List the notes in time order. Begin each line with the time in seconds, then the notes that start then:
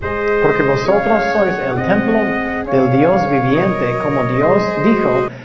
0.01 G#3 G#4 C5 D#5
0.86 C#4 C#5 F5
1.33 F#5
1.76 C4 D#5
2.64 C#4 C#5 F5
3.52 F#3 A#4 D#5
4.40 G#3 G#4 C5
4.86 F#4